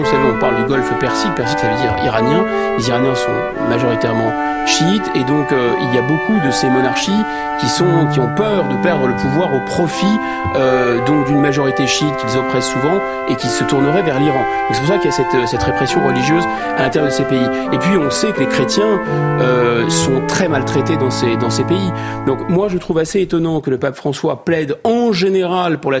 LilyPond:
<<
  \new Staff \with { instrumentName = "flute" } { \time 4/4 \tempo 4 = 85 e''4 fis''4 g''8 fis''8 e''4 | d''4 e''4 fis''4 a''4~ | a''4 g''4 fis''2 | g''1~ |
g''4 e''2 f''4 | g''4 a''4 g''4. f''8 | e''4 d''4 c''4 b'4~ | b'8 a'2.~ a'8 | }
  \new Staff \with { instrumentName = "trumpet" } { \time 4/4 c''8 b'8 a'4 b'4 cis''4 | b'4 a'2~ a'8 d''8~ | d''2 a'2 | b'2 c''4 d''8 c''8 |
d''4 c''2 a'8 b'8 | c''2 d''8 b'8 c''8 d''8 | g'4 a'8 b'4 a'4. | gis'4 e'2. | }
  \new Staff \with { instrumentName = "saxophone" } { \time 4/4 a'8 g'8 fis'8 e'8 d'4 a'8 g'8 | fis'4 e'4 d'8 e'16 d'16 fis'4~ | fis'4 d'2.~ | d'2 e'4 g'4~ |
g'2. f'4 | g'4 f'4 d'8 f'8 e'8 d'8 | c'4. b8 c'8 e'8 f'4 | e'8 d'8 cis'2. | }
  \new Staff \with { instrumentName = "double bass" } { \time 4/4 a4 d'8 cis'8 b4 a4 | b4 cis'4 d'2 | fis4 b8 cis'8 d'4 d4 | g2 c'4 b4~ |
b4 c'2 d'4 | e'4 f'4 b8 g8 a8 b8 | c'4 fis8 gis8 a4 d4 | e4 a,2. | }
>>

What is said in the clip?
Vous savez, on parle du golfe Persique. Persique, ça veut dire iranien. Les Iraniens sont majoritairement chiites. Et donc, euh, il y a beaucoup de ces monarchies qui, sont, qui ont peur de perdre le pouvoir au profit euh, donc d'une majorité chiite qu'ils oppressent souvent et qui se tournerait vers l'Iran. Donc c'est pour ça qu'il y a cette, cette répression religieuse à l'intérieur de ces pays. Et puis, on sait que les chrétiens sont très maltraités dans ces, dans ces pays. Donc moi, je trouve assez étonnant que le pape François plaide en général pour la